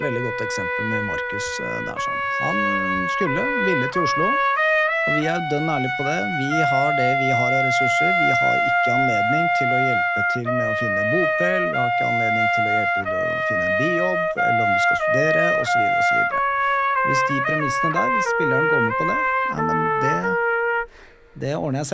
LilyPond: \new Staff \with { instrumentName = "trumpet" } { \time 4/4 \tempo 4 = 92 b'2. cis''4~ | cis''4 b'4 cis''4 dis''8 e''8 | fis''2 f''2~ | f''1 |
dis''2 f''2 | dis''2 f''4 dis''4 | f''4 cis''4 c''8 cis''16 dis''16 cis''8 c''8 | ais'4 c''4 a'4 ais'4 | }